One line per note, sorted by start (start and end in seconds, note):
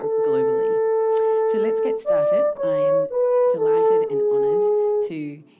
0.00 2.03 A4
2.05 2.56 D5
2.56 3.06 C#5
3.10 3.57 B4
3.57 4.07 A4
4.07 5.09 G#4